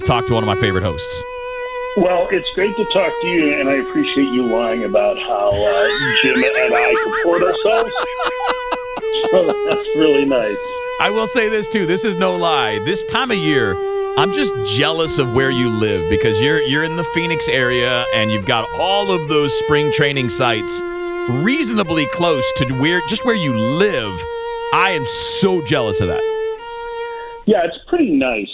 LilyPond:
\new Staff \with { instrumentName = "violin" } { \time 4/4 \tempo 4 = 70 fis'4 b'2 ais'4 | fis'2~ fis'8 gis'8 a'4~ | a'4 b'4. a'8 gis'8 a'8 | b'4. a'2 g'8~ |
g'4. f'4 a'4 ais'8~ | ais'8 c''4 ais'4 a'4 f'8~ | f'4. c''4 ais'8 c''4 | ais'2 a'4 ais'4 | }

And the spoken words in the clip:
talk to one of my favorite hosts. Well, it's great to talk to you, and I appreciate you lying about how uh, Jim and I comport ourselves. so that's really nice. I will say this too. This is no lie. This time of year, I'm just jealous of where you live because you're you're in the Phoenix area and you've got all of those spring training sites reasonably close to where just where you live. I am so jealous of that. Yeah, it's pretty nice.